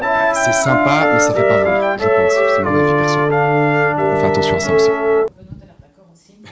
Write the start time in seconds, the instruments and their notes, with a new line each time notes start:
0.00 tuba C#4, trombone E4, horn E5, trumpet A5
0.34 trumpet G5
0.65 tuba D4, trombone F4, trumpet F5
0.99 trombone A4, horn D5
1.33 tuba G3, trombone A#4, trumpet E5
1.64 trombone E4, trumpet F5
1.81 trumpet G5
1.98 tuba A3, trombone A4, horn C#5, trumpet E5
2.35 trombone G4
2.63 tuba D3, trombone F4, horn A4, trumpet D5
3.30 trombone D4, trumpet F5
3.96 tuba G3, horn A#4, trumpet E5
4.61 tuba A3, trombone C#4, horn A4